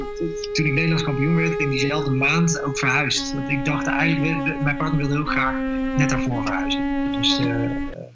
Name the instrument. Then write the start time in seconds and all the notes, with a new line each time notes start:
viola
0.00 G#4
3.14 C#4
5.26 C4
6.32 C#4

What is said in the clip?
toen ik Nederlands kampioen werd, in diezelfde maand ook verhuisd. Want ik dacht eigenlijk, mijn partner wilde heel graag net daarvoor verhuizen. Dus uh,